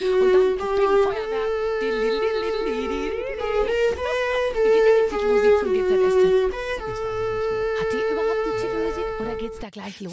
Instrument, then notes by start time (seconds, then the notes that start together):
viola
0.01 F#4
0.59 G4
1.12 A4
3.39 G#4
3.67 A#4
3.96 B4
4.54 A4
5.10 G#4
5.65 F#4
6.52 B4
6.79 A4